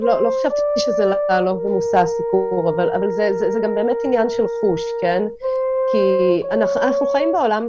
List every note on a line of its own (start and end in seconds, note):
0.00 0.49 C5
0.49 1.47 D5
1.50 5.40 A#4
5.40 6.38 C5
6.41 7.39 C#5